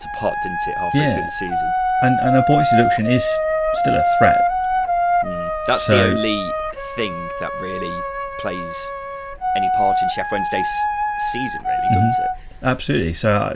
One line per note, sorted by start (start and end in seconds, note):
0.00 1.49 G#5
1.49 2.24 F#5
2.24 2.99 F5
3.01 3.75 D#5
3.75 4.48 F5
4.48 4.86 F#5
4.86 5.23 F5
5.23 6.73 D#5
6.74 9.37 C#5
9.37 10.10 F#5
10.10 11.60 G#5
11.61 12.36 F#5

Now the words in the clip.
to pot, didn't it, halfway Yeah. through the season. And, and a points deduction is still a threat. That's So- the only thing that really plays any part in Sheff Wednesday's season, really, doesn't it? Absolutely. So uh,